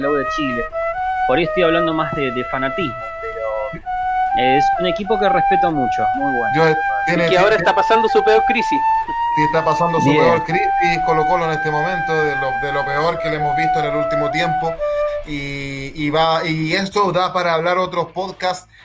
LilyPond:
\new Staff \with { instrumentName = "flute" } { \time 4/4 \tempo 4 = 126 dis''4. e''8 fis''4 dis''4 | e''1 | fis''4 g''4 e''8 fis''8 g''4 | fis''4 g''2 e''4 |
a''4 g''4 a''4 ais''4 | a''2 g''4 fis''4 | g''2.~ g''8 e''8 | fis''4 e''4 fis''8. e''16 d''4 | }